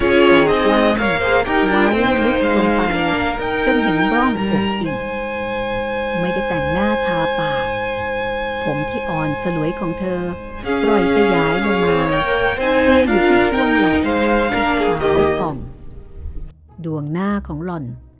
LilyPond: <<
  \new Staff \with { instrumentName = "violin" } { \time 4/4 \tempo 4 = 124 cis''4 dis''4 f''4 g''4~ | g''4 f''2 g''4~ | g''4 ais''4 gis''2~ | gis''1~ |
gis''1~ | gis''2 f''2~ | f''4 g''4 gis''4 f''4 | g''4 f''2 dis''4 | }
  \new Staff \with { instrumentName = "violin" } { \time 4/4 gis'2 cis''8 c''8 ais'4 | c''2 ais'2~ | ais'2 c''2~ | c''1~ |
c''1~ | c''2 gis'2 | cis''2 c''4 ais'4~ | ais'4 c''4 ais'8 gis'8 g'4 | }
  \new Staff \with { instrumentName = "viola" } { \time 4/4 f'4 dis'4 ais'8 gis'8 g'8 f'8 | dis'2 d'4 dis'4~ | dis'1~ | dis'1~ |
dis'1~ | dis'2 cis'2 | gis'4 ais'4 dis'4 f'4 | dis'2 d'4 ais4 | }
  \new Staff \with { instrumentName = "cello" } { \time 4/4 cis'4 c'4 ais4 dis'8 d'8 | c'8 ais8 gis4 ais4 dis'4~ | dis'4 g4 gis2~ | gis1~ |
gis1~ | gis2 cis'2~ | cis'8 c'8 ais4 c'4 d'4 | dis'4 gis4 ais4 dis4 | }
>>